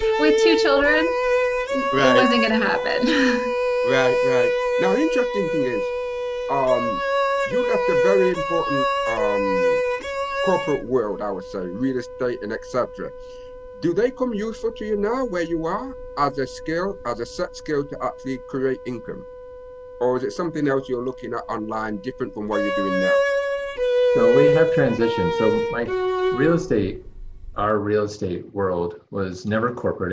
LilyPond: \new Staff \with { instrumentName = "violin" } { \time 4/4 \tempo 4 = 72 a'4 b'4 cis''4 b'4~ | b'1 | cis''4 b'4 cis''4 b'4 | cis''4 b'2.~ |
b'1~ | b'1~ | b'2. cis''4~ | cis''8 b'4. ais'4 fis'4 | }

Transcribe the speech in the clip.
with two children, Right. it wasn't going to happen. Right, right. Now, interesting thing is, um, you left a very important um corporate world, I would say, real estate and etc. Do they come useful to you now where you are as a skill, as a set skill to actually create income? Or is it something else you're looking at online different from what you're doing now? So we have transitioned. So my real estate, our real estate world was never corporate.